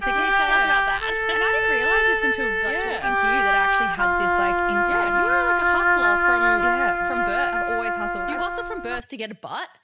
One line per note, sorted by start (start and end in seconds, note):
0.00 1.00 G4
1.00 3.00 A4
3.01 3.97 G4
3.97 8.97 F4